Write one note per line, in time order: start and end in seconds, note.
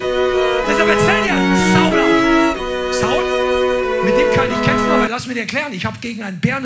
0.00 0.31 B3
0.00 0.61 F#4
0.00 1.26 B4
0.00 0.64 D#5
0.31 0.63 A#3
0.62 1.29 G#3
0.62 1.26 G#4
0.62 1.28 E5
1.27 1.90 F#3
1.27 1.58 C#4
1.27 1.90 A#4
1.27 1.91 F#5
1.58 1.90 D#4
1.90 2.54 C#4
1.90 2.53 E4
1.90 2.22 G#4
1.90 2.54 E5
2.22 2.54 A#4
2.53 3.83 B3
2.53 4.45 F#4
2.53 5.07 B4
2.53 3.82 D#5
3.82 4.47 A3
3.82 4.46 B4
4.47 5.07 G#3
4.47 5.07 B3
4.47 5.07 E5